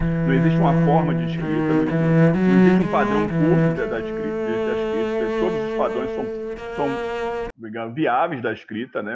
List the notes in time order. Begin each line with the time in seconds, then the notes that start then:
0.00 E3
1.41 D#3
1.90 E3
2.34 F#3
2.82 G#3
3.29 E3
3.76 A3
6.56 A#3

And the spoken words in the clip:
Não existe uma forma de escrita, não, não, não existe um padrão curto da, da, da escrita, todos os padrões são, são viáveis da escrita, né?